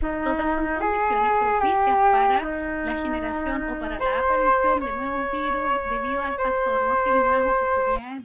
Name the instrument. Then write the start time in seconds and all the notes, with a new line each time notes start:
flute
0.02 D#4
0.80 G#4
1.60 G4
2.41 D#4
3.99 C5
4.80 C#5
6.38 C5